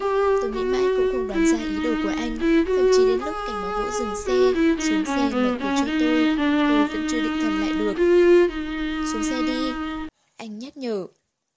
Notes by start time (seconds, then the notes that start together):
0.00 G4
0.52 F#4
1.33 E4
1.58 D#4
2.40 E4
2.65 F#4
3.20 G#4
4.26 F#4
4.54 E4
4.77 D#4
5.05 C#4
5.31 B3
5.59 C#4
5.86 D#4
6.37 D4
6.88 D#4
7.97 F4
8.49 D#4